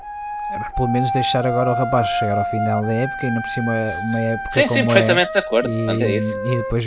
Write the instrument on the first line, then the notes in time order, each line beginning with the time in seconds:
flute
0.00 G#5
0.72 G5
1.40 F5
2.81 G5
4.59 D#5
6.02 C5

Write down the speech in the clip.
é, pelo menos deixar agora o rapaz chegar ao final da época e não por cima é uma época sim, como sim, perfeitamente é, de acordo e, é e depois